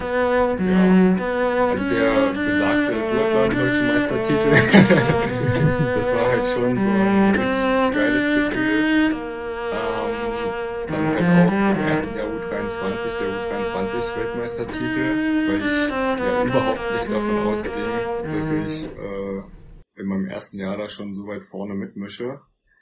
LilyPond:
\new Staff \with { instrumentName = "cello" } { \time 4/4 \tempo 4 = 102 b4 fis4 b4 cis'4 | d'4 a4 d'4 a4 | ais4 b2~ b8 g8~ | g8 c'4 d'4 dis'4 ais8~ |
ais2~ ais8 dis8 f8 g8 | dis8 ais2.~ ais8~ | ais4 dis'4. d'8 c'8 b8 | c'8 ais8 gis4 ais4 dis4 | }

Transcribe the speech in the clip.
ja, also der besagte Duathlon Deutsche Meistertitel, das war halt schon so ein richtig geiles Gefühl. Ähm, dann halt auch im ersten Jahr U23 der U23 Weltmeistertitel, weil ich ja überhaupt nicht davon ausging, dass ich äh, in meinem ersten Jahr da schon so weit vorne mitmische.